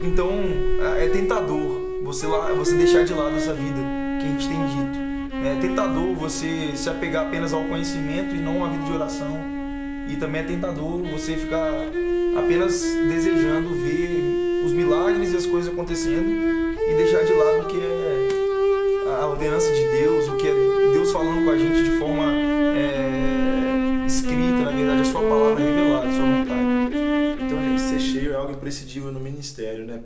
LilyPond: \new Staff \with { instrumentName = "viola" } { \time 4/4 \tempo 4 = 68 fis'2~ fis'8 gis'16 fis'16 f'8 dis'8 | cis'2 c'4 cis'4~ | cis'1~ | cis'8 dis'4 f'4 e'4 f'8~ |
f'2 e'4 a'4 | g'2 a'4 g'4 | e'4 d'4 c'4. b8 | c'8 a8 d'8 c'8 b8 d'8 c'4 | }